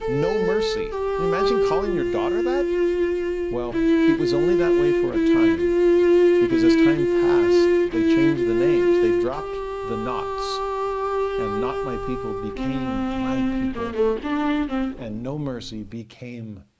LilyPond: \new Staff \with { instrumentName = "viola" } { \time 4/4 \tempo 4 = 129 a'2 g'2 | f'1 | e'4 f'2 e'4 | f'2 e'4 f'4~ |
f'4 e'4 f'2 | g'1~ | g'2. c'4~ | c'4. ais8 a8 d'4 c'8 | }